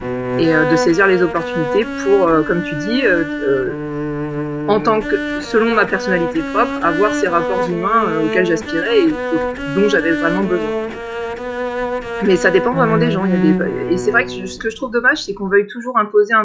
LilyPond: \new Staff \with { instrumentName = "cello" } { \time 4/4 \tempo 4 = 132 b,4 b4 ais4 b4 | cis'4 d'2. | d2. d'4 | ais4 b4 cis'4 d'4 |
b4 a2 d'8 cis'8 | b4 cis'4 d'4 a4 | ais4 b4. ais8 b4 | e4 fis4 b,2 | }